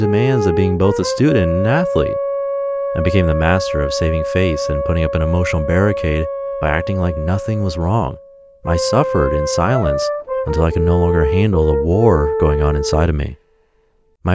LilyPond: \new Staff \with { instrumentName = "horn" } { \time 4/4 \tempo 4 = 146 gis'2 ais'8 c''8 cis''4~ | cis''1~ | cis''1~ | cis''1~ |
cis''1~ | cis''4 c''2~ c''8 d''16 e''16 | d''4 c''8 ais'8 a'2 | ais'4 a'2. | }